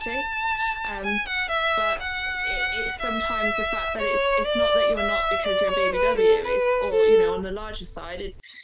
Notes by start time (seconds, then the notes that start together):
0.00 A5
1.03 G#5
1.26 F#5
1.48 E5
2.00 F#5
2.98 E5
3.98 C#5
4.45 D5
4.96 E5
5.44 D5
5.68 C#5
5.92 B4
6.16 A4
6.44 B4
6.91 A4